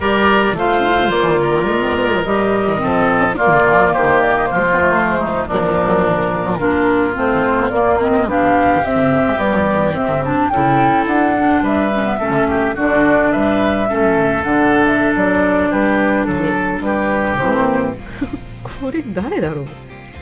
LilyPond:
<<
  \new Staff \with { instrumentName = "flute" } { \time 4/4 \tempo 4 = 107 d''4 f''4 d''2 | dis''2 d''4 c''8 d''16 dis''16 | c''4.~ c''16 ais'2~ ais'16~ | ais'8. c''4 d''8 dis''8 f''4 e''16~ |
e''8. d''4 e''8 a''8 g''4 fis''16~ | fis''8. e''2 d''4 e''16~ | e''4.~ e''16 fis''8. e''8 d''4 | b'4 a'4 b'4 c''4 | }
  \new Staff \with { instrumentName = "oboe" } { \time 4/4 ais'4 c''4. ais'4.~ | ais'4 a'4 f'4 g'4 | f'4~ f'16 dis'8 d'2 f'16~ | f'2~ f'8. g'4~ g'16~ |
g'2~ g'8. a'4~ a'16~ | a'8. b'4 a'8 g'8 fis'4 b'16~ | b'8. a'2.~ a'16 | g'4 a'4 g'2 | }
  \new Staff \with { instrumentName = "clarinet" } { \time 4/4 g'4 f'2. | g'4 c'4 ais2~ | ais8 a4~ a16 f2 d'16~ | d'8. c'4 ais8 c'8 d'4 c'16~ |
c'8. g4 c'8 d'8 e'4~ e'16~ | e'16 d'4 cis'16 b16 cis'4 d'4~ d'16~ | d'8. cis'4 d'2~ d'16~ | d'2. c'4 | }
  \new Staff \with { instrumentName = "bassoon" } { \time 4/4 g4 a4 ais4 gis4 | g4 f4 ais4 dis4 | f4.~ f16 ais,2 ais16~ | ais8. a4 ais4 b4 c'16~ |
c'8. b4 c'4 cis'4 d'16~ | d'8. g4 a4 d4 g16~ | g8. a4 d4~ d16 fis4 | g4 fis4 g4 e4 | }
>>